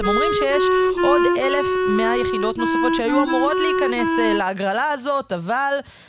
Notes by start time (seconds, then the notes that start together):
0.01 G#4
0.49 F#4
0.94 F4
1.38 F#4
2.55 E4
3.04 D4
3.26 E4
3.47 F#4
3.94 E4